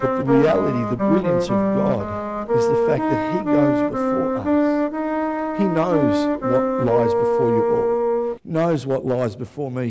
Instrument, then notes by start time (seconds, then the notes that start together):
bassoon
0.00 C4
0.26 A#3
0.46 G#3
0.98 G3
1.22 F3
1.47 G3
1.97 G#3
2.47 A#3
2.96 D#4
3.44 D4
3.92 C4
4.44 D4
4.91 D#4
5.89 D4
6.40 C4
6.87 A#3